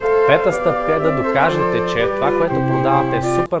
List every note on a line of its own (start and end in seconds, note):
0.00 0.49 A3
0.00 0.50 A4
0.00 0.49 C5
0.00 0.98 F5
0.49 0.99 B3
0.49 1.23 G4
0.49 1.23 D5
0.98 1.48 C4
0.98 1.47 E5
1.23 1.35 A4
1.23 1.97 C5
1.37 1.48 A#4
1.47 1.97 F3
1.47 1.98 A4
1.47 2.46 D5
1.98 2.47 G3
1.98 2.22 G4
1.98 2.46 B4
2.22 2.47 F4
2.46 3.46 C3
2.46 3.22 E4
2.46 3.45 G4
2.46 3.22 C5
3.22 3.46 F4
3.22 3.46 D5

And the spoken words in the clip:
Пета стъпка е да докажете, че това, което продавате е супер